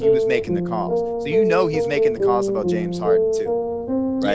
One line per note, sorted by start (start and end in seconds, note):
0.00 0.43 A3
0.47 0.87 F3
0.87 1.29 A#3
1.29 1.72 A3
1.73 1.94 A#3
1.94 2.15 A3
2.18 2.61 G3
2.62 3.03 F3
3.03 3.45 A3
3.45 3.87 A#3
3.87 4.30 C4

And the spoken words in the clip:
he was making the calls. So you know he's making the calls about James Harden too. Right.